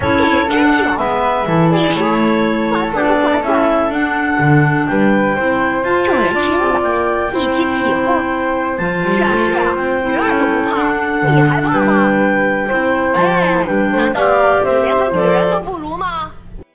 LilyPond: <<
  \new Staff \with { instrumentName = "clarinet" } { \time 4/4 \tempo 4 = 123 cis''4 fis''4 e''4. d''8 | cis''2 d''4 e''4 | fis''2 g''2 | a''2 g''2~ |
g''2 a''2 | g''2 fis''2 | g''2. a''4 | g''4 f''4 e''4 d''4 | }
  \new Staff \with { instrumentName = "flute" } { \time 4/4 a'2 b'4 a'8 gis'8 | a'1~ | a'2 b'4 c''4~ | c''4 d''2 c''4~ |
c''1~ | c''8. ais'16 a'2. | b'2 c''2 | b'8 c''8 d''4 c''2 | }
  \new Staff \with { instrumentName = "clarinet" } { \time 4/4 e'4 d'4 b4 e'4~ | e'2 d'4 e'4 | d'2. e'4 | f'2. e'4~ |
e'2 f'2~ | f'8 e'4. d'2~ | d'2 e'4 f'8 e'8 | d'4 g'2 a'4 | }
  \new Staff \with { instrumentName = "double bass" } { \time 4/4 cis'4 d'4 gis4 e4 | a2 b4 cis'4 | d'4 d4 g4 c'4 | f'8 e'8 d'8 c'8 ais4 c'4~ |
c'2 f8 g8 a8 ais8 | c'4 cis'4 d'4 d4 | g2 c'4 f4 | g8 a8 b4 c'4 f4 | }
>>